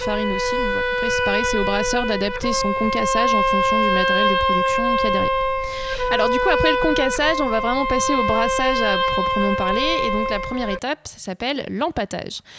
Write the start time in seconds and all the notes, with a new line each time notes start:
0.00 B4
2.42 C5
5.98 B4
7.21 C5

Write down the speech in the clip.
farine aussi. Donc voilà. Après c'est pareil, c'est au brasseur d'adapter son concassage en fonction du matériel de production qu'il y a derrière. Alors du coup, après le concassage, on va vraiment passer au brassage à proprement parler. Et donc la première étape, ça s'appelle l'empâtage.